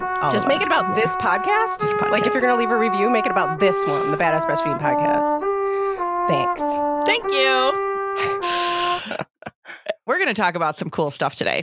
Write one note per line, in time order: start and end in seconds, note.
0.00 1.79 F#4
1.79 2.39 G#4
2.40 3.58 F#4
3.58 4.18 G4
4.22 4.81 E4
4.81 5.40 D4
5.40 5.98 G4
5.98 6.57 F4
6.57 7.17 D4
7.23 8.40 G4
8.40 8.99 F4